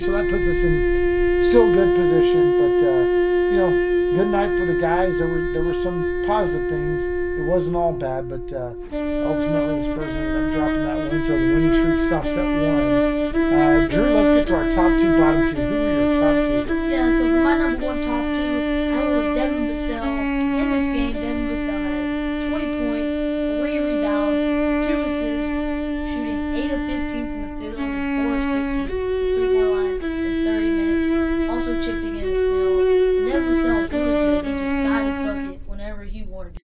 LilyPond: \new Staff \with { instrumentName = "viola" } { \time 4/4 \tempo 4 = 54 f'1~ | f'1 | d'4 dis'4 e'4 d'4 | e'8 d'8 e'4 d'4 e'4 |
d'2 cis'4 d'4~ | d'1~ | d'4 cis'4 fis'4 e'4~ | e'4 fis'4 e'8 d'8 cis'4 | }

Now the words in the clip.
So that puts us in still good position. But uh, you know, good night for the guys. There were there were some positive things. It wasn't all bad, but uh, ultimately the Spurs ended up dropping that one. So the winning streak stops at one. Uh, Drew, let's get to our top two, bottom two. Who were your top two? Yeah, so for my number one top two, I went with Devin Vassell. In this game, Devin Vassell had 20 points, three rebounds, two assists, shooting 8 of 15 from the field and 4 of 6 from the three point line in 30 minutes. Also chipping in a steal. And Devin Vassell was really good. He just got his bucket whenever he wanted.